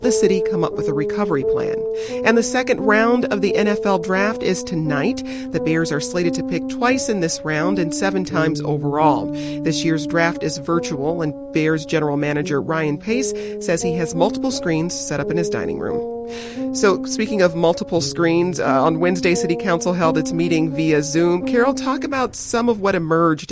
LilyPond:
\new Staff \with { instrumentName = "tuba" } { \time 4/4 \tempo 4 = 87 a4 gis4 a4 b4 | c'4 a4 b4 c'4 | b4 c'4 cis'4 d'4 | d4 d'2 cis'8 b8 |
cis'2 fis4 gis4 | ais8 c'8 cis'4 gis4 ais4 | c'4 cis'4 cis4 c'4 | ais4 c'4 cis'4 c'4 | }